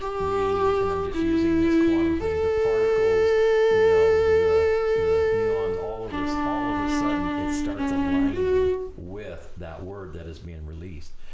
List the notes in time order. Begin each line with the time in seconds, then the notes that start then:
0.00 G4
1.13 E4
2.20 A4
6.11 D4
7.76 C#4
8.33 F#4